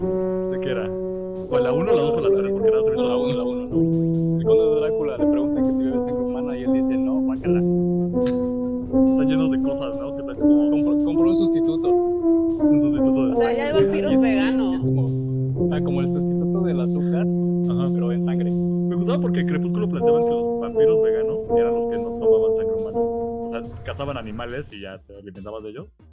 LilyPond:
\new Staff \with { instrumentName = "tuba" } { \time 4/4 \tempo 4 = 81 fis2 b8 ais8 g8 a8 | b4 e4 a4 d'8 c'8 | b4 c'4 f4 b4 | c'4 cis'4 d'4 e'4 |
f'8 e'8 d'8 c'8 ais8 g8 c'4 | c4 f2.~ | f2. ais4 | a4 ais4 a4 ais4 | }